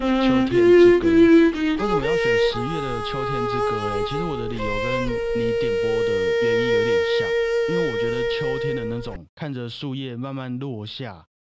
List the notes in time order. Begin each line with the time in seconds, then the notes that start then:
0.00 C4
0.51 F4
1.02 E4
1.54 D#4
1.78 G#4
2.03 A#4
2.52 G#4
4.58 C5
5.08 A#4